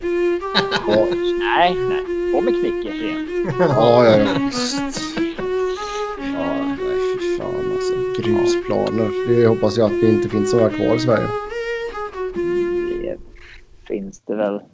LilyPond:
\new Staff \with { instrumentName = "viola" } { \time 4/4 \tempo 4 = 146 f'4 g'4 f'2 | fis'4 f'2 dis'4 | f'8 fis'8 gis'4 cis'4 b8 cis'8 | dis'8 e'8 fis'4 gis'4 cis'4~ |
cis'8 fis'4 f'8 fis'2 | f'4 fis'2. | f'4 fis'4 dis'4 gis'4 | ais'4 gis'8 fis'8 f'2 | }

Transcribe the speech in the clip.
Nej, nej. På med Knickers igen. ja, ja, ja visst. Ja, nej, fy fan alltså. Grusplaner. Det hoppas jag att det inte finns några kvar i Sverige. Det finns det väl.